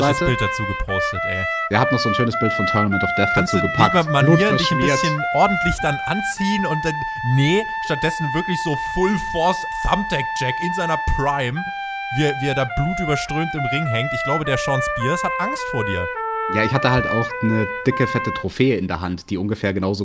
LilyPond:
\new Staff \with { instrumentName = "trumpet" } { \time 4/4 \tempo 4 = 104 c''4. d''8 e''4 d''4 | e''4 f''4 e''4 d''4 | c''4 f''4 g''4 a''4~ | a''1~ |
a''1 | g''2 f''4 g''8 f''8 | e''4 d''4 c''4 b'4 | a'4 d''4 b'4 c''4 | }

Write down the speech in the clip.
Fantastisches Bild dazu gepostet, ey. Er hat noch so ein schönes Bild von Tournament of Death Kannst dazu gepackt. Kannst du manieren, dich ein bisschen ordentlich dann anziehen und dann, nee, stattdessen wirklich so Full Force Thumbtack Jack in seiner Prime, wie, wie er da blutüberströmt im Ring hängt. Ich glaube, der Sean Spears hat Angst vor dir. Ja, ich hatte halt auch eine dicke, fette Trophäe in der Hand, die ungefähr genauso